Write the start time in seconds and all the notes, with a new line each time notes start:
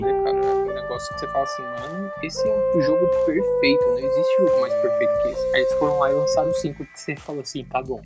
0.01 G4
0.67 D5
2.35 C5
3.35 B4
4.00 C5
4.67 D5
5.33 C5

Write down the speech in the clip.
né, cara? É um negócio que você fala assim, mano, esse é o jogo perfeito, não existe jogo mais perfeito que esse. Aí eles foram lá e lançaram o 5, que você falou assim, tá bom.